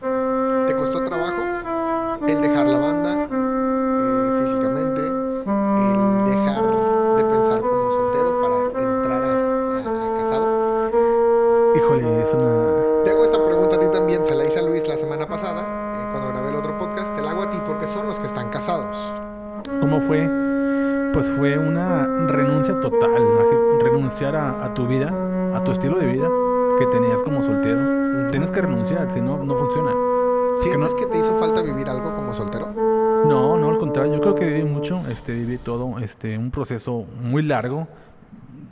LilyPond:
\new Staff \with { instrumentName = "bassoon" } { \time 4/4 \tempo 4 = 55 c'4 f'8 e'8 d'4 c'4~ | c'4 g4 a4 b4 | c'4 a4 ais4 dis4~ | dis2 gis2~ |
gis2 cis'2 | c'4 ais4 gis4 fis4 | b4 cis'4 fis4 b4~ | b8 a8 gis4 a4 d4 | }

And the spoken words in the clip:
¿Te costó trabajo el dejar la banda eh, físicamente, el dejar de pensar como soltero para entrar a, casado? Híjole, es una... Te hago esta pregunta a ti también, se la hice a Luis la semana pasada, eh, cuando grabé el otro podcast, te la hago a ti porque son los que están casados. ¿Cómo fue? Pues fue una renuncia total, así, renunciar a tu vida, a tu estilo de vida, que tenías como soltero. Tienes que renunciar, si no, no funciona. ¿Sientes que, te hizo falta vivir algo como soltero? No, no, al contrario. Yo creo que viví mucho, este, viví todo, este, un proceso muy largo.